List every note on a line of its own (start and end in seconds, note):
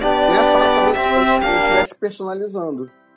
0.00 0.95 B3
0.00 0.95 D4
0.00 1.86 G4
0.00 0.92 D5
0.93 1.41 C4
0.93 1.42 C4
0.93 1.39 E5
1.41 1.86 A#3
1.41 1.86 D4
1.41 1.86 F5